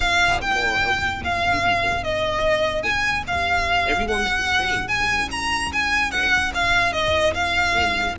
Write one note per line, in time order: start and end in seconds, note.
0.00 0.40 F5
0.41 1.22 G5
1.24 2.03 F5
2.03 2.83 D#5
2.83 3.23 G#5
3.27 4.07 F5
4.07 4.87 F#5
4.87 5.28 G#5
5.31 5.71 A#5
5.73 6.11 G#5
6.11 6.52 F#5
6.54 6.92 F5
6.92 7.33 D#5
7.34 8.15 F5